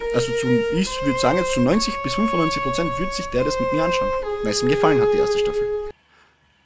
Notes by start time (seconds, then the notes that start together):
0.00 A#4
0.85 C5
1.71 C#5
3.38 C5
4.23 G#4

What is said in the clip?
Also zu, ich würde sagen, jetzt zu 90 bis 95 Prozent wird sich der das mit mir anschauen, weil es ihm gefallen hat, die erste Staffel.